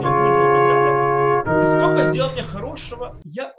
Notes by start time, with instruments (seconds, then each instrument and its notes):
0.00 tuba C#3, trombone F4, horn G#4, trumpet C#5
1.45 tuba D#3, trombone D#4, trumpet A#4
1.51 horn F#4